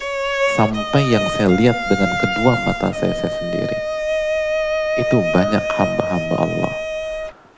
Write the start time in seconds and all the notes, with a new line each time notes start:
0.00 C#5
0.74 D#5
1.48 F5
2.92 D#5